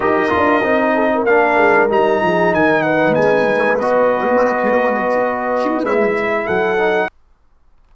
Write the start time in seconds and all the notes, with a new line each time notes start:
0.00 D#4 G4 A#4 D#5
0.29 F4
0.36 D4
0.62 C4 D#4
0.94 A4
1.14 A#4
1.25 A#3 D4 F5
1.56 G#3
1.89 G3 D#4 A#5
2.22 F3 G#4
2.53 D#3 A#4 G#5
2.82 B4 F#5
3.14 G#3 G#5
3.79 B3 F#4 D#5
5.83 G#3 E4 E5
6.45 F#3 A4 F#5
6.77 D#4